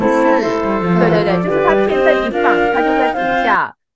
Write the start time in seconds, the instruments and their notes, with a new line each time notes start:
0.00 cello A3, horn C4, clarinet E4, flute A4
0.41 horn E4, clarinet A4, flute C5
0.63 cello G3
0.82 cello F3, horn F4
1.03 cello E3
1.26 cello F3, flute D5
1.43 cello D3, horn G4, clarinet B4
1.68 cello G3
1.88 cello C4, clarinet C5, flute D#5
2.30 cello D4, horn F4, clarinet A#4, flute F5
2.73 horn D#4, cello D#4, flute G5
3.13 horn C4, cello F4, clarinet C5, flute F5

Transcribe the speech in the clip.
哦，是，嗯，对对对，就是它天灯一放，它就在底下